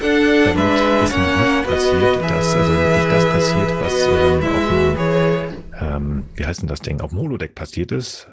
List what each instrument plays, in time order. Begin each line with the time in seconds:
0.00 cello D4, viola D4, violin A4 F#5
0.55 cello G#3, violin B4 E5
1.09 cello A#3, viola C#4, violin C#5 F#5
1.63 cello B3, viola F#4, violin B4 D#5
2.19 cello E3, viola G#4, violin E5
3.83 cello B3, viola F#4, violin D#5
4.39 cello G#3, viola E4, violin E5
4.66 viola F#4
4.95 cello E3, viola G#4, violin C#5